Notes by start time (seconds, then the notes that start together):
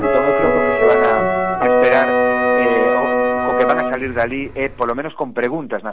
0.00 C#4 G#4 C#5 E5
0.42 B3
0.77 A3 F#4
1.18 F#3
1.59 B3 B4 D#5